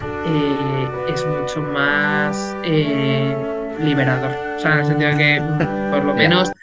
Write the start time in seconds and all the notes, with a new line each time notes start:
0.00 D4 F#4 A4 D5
0.92 B3 B4
1.87 G3 G4
2.80 A3 C#4 A4 E5
3.74 D4 F#5
4.70 D3
5.59 G3 B4 G5